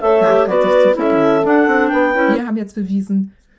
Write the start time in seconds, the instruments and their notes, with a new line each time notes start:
0.00 bassoon A3, clarinet A4 E5, horn C#5
0.26 clarinet G4
0.47 bassoon B3, clarinet F#4 D5, horn B4
0.92 bassoon C#4, clarinet E4, horn A4
0.98 clarinet E5
1.43 clarinet D4 F#5, bassoon D4
1.67 bassoon C4
1.87 bassoon B3, horn B4, clarinet G5
2.14 bassoon C#4, clarinet E4